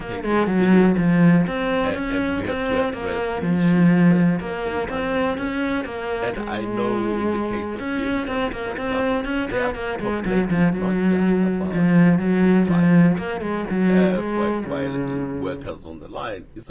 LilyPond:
\new Staff \with { instrumentName = "cello" } { \time 4/4 \tempo 4 = 123 ais8 gis8 fis4 f4 c'4 | cis'4 c'4 ais4 f4~ | f4 ais4 c'4 cis'4 | ais4 gis2. |
cis'4 c'8 ais8 c'4 cis'8 b8 | ais8 gis8 fis8 f8 fis2 | f4 fis4 f4 ais8 gis8 | fis4 gis4 cis2 | }